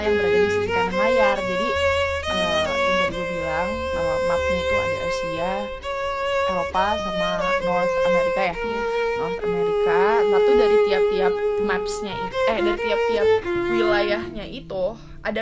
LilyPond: \new Staff \with { instrumentName = "violin" } { \time 4/4 \tempo 4 = 134 gis'4. ais'8 c''4 cis''4~ | cis''4 dis''4 cis''4 c''4~ | c''1~ | c''4 cis''2 dis''4~ |
dis''8 cis''8 c''2 ais'4~ | ais'4 gis'2.~ | gis'2. ais'8 c''8 | f'8 ais'4 a'8 f'2 | }